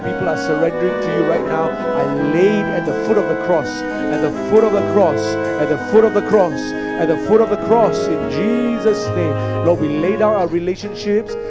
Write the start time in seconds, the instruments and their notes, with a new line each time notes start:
0.00 tuba A#3, cello C#4, horn C#5, clarinet F#5
0.68 tuba B3, cello F#4, horn B4, clarinet D5
1.08 tuba A3
1.43 tuba G3, cello B3, clarinet E5
1.80 tuba F#3
2.15 tuba E3, cello E4, clarinet G5
2.85 tuba A3, horn C5, clarinet F#5
3.58 tuba B3, cello D#4, horn B4
3.97 tuba C4, horn A4
4.33 cello E4, horn G4, clarinet E5
4.71 tuba B3
5.02 tuba A3, horn C5, clarinet F#5
5.77 tuba B3, cello D#4, horn B4
6.13 horn A4
6.48 tuba C4, horn G#4, clarinet G#5
7.22 tuba C#4, clarinet E5
7.58 tuba E3, cello C#4
7.95 tuba F#3
8.31 tuba G#3, clarinet D#5
9.02 tuba G#2, cello C4
9.38 horn F#4
9.75 tuba C#3, cello G#3, horn F4, clarinet C#5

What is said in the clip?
people are surrendering to you right now, I laid at the foot of the cross, at the foot of the cross, at the foot of the cross, at the foot of the cross, in Jesus' name. Lord, we lay down our relationships,